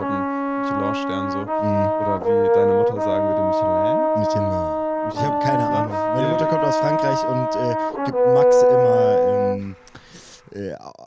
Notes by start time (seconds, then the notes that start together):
0.00 C#4
1.46 D#4
2.22 A#3
2.96 D#4
5.14 D4
5.90 D#4
7.96 C#4
8.10 B3